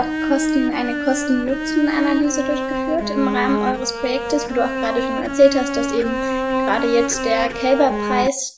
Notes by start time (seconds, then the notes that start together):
0.00 D#4
0.72 D4
1.49 D#4
2.24 C4
2.99 G#3
3.74 A#3
4.49 C4
5.26 C#4
6.02 C4
6.74 C#4
7.13 C4
7.51 A#3
7.89 G#3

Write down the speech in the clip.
auch Kosten, eine Kosten-Nutzen-Analyse durchgeführt im Rahmen eures Projektes, wo du auch gerade schon erzählt hast, dass eben gerade jetzt der Kälberpreis